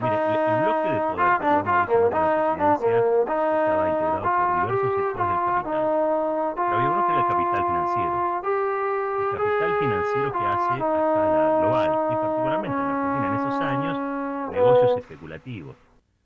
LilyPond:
\new Staff \with { instrumentName = "trombone" } { \time 4/4 \tempo 4 = 128 dis'2~ dis'8 f'8 d'8 f'8 | ais8 dis'4 d'8 ais4 dis'4~ | dis'4 f'4 g'4 f'4 | dis'2 f'2~ |
f'2 g'2 | gis'2 f'4 dis'4~ | dis'2. cis'4~ | cis'2. b4 | }